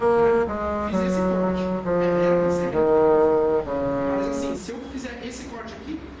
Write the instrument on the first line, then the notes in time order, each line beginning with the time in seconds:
bassoon
0.00 A#3
0.48 G#3
0.91 F#3
1.84 F3
2.71 D#3
3.64 C#3